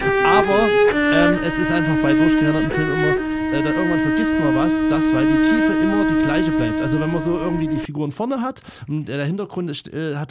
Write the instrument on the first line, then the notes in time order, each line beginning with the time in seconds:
cello
0.00 G4
0.44 G#4
0.91 D4
1.34 D#4
2.73 F#4
3.17 D#4